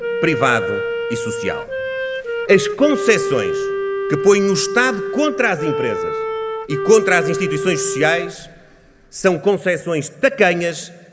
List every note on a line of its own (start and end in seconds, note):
0.00 1.67 A#4
1.67 2.23 C5
2.24 2.47 A#4
2.47 2.74 G#4
2.79 5.55 G4
5.55 6.66 A4
6.67 8.34 G4